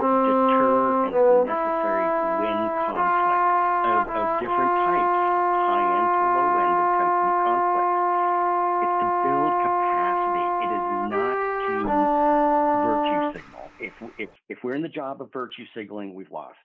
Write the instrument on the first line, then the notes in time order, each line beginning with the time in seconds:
trombone
0.00 C4
1.10 B3
1.46 E4
2.95 F4
4.07 E4
4.44 F4
11.11 G4
11.87 D4